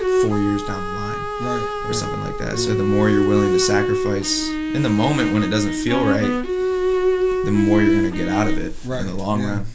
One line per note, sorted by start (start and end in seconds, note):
0.00 0.28 F#4
0.30 2.52 G#4
2.52 4.21 F#4
4.22 5.88 D#4
5.88 6.16 C#4
6.19 6.44 B3
6.44 7.54 F#4
7.54 8.10 E4
8.13 8.69 D#4